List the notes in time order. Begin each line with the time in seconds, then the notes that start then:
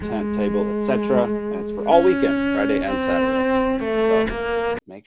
0.01 G#3
1.90 C#4
2.86 C4
3.80 A3
4.29 A#3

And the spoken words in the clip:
tent, table, etc. And it's for all weekend, Friday and Saturday. So make